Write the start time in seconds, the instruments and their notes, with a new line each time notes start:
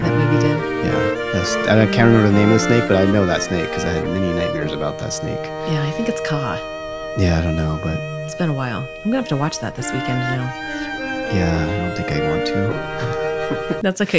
0.00 double bass A#2, cello D4, clarinet F4, violin A#4
0.56 double bass A#3, cello D#4, clarinet G4
0.87 clarinet A4, violin C5
1.14 cello F4, clarinet A#4, violin D5
1.45 double bass A3
1.74 double bass G3, cello G4, violin D#5
2.30 double bass F3, cello C4, clarinet A4, violin F5
2.59 cello D4
2.87 double bass C4, cello D#4, clarinet G4, violin D#5
3.17 cello F4, clarinet A4
3.46 double bass A#3, cello G4, clarinet A#4
4.04 cello F4, violin D5
4.60 double bass D#3, cello G4, violin D#5
9.21 double bass D#4
9.78 double bass D4, cello F4, violin F5
10.36 cello D#4, double bass D#4, violin G5
10.66 double bass D4
10.96 double bass C4, clarinet C5
11.24 double bass A#3
11.55 double bass G#3, violin F5
12.11 double bass A#3, cello D4, clarinet A#4
12.70 double bass D#3, cello G4, violin D#5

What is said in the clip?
That movie did. Yeah, that's, I can't remember the name of the snake, but I know that snake because I had many nightmares about that snake. Yeah, I think it's Kaa. Yeah, I don't know, but It's been a while. I'm gonna have to watch that this weekend now. yeah, I don't think I want to. That's okay.